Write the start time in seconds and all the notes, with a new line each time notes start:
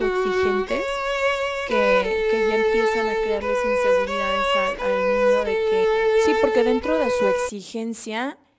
0.00 F#4
0.67 C#5
1.69 B4
2.03 A4
3.41 B4
4.07 C#5
4.78 B4
5.45 A4
6.82 B4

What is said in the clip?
o exigentes que, que ya empiezan a crearles inseguridades al, al niño de que... Sí, porque dentro de su exigencia